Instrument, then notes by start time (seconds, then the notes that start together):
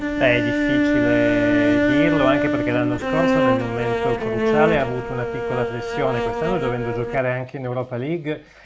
cello
0.00 D4
3.01 C4
3.60 A#3
4.19 A3
4.78 A#3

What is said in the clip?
Beh, è difficile dirlo anche perché l'anno scorso nel momento cruciale ha avuto una piccola flessione, quest'anno dovendo giocare anche in Europa League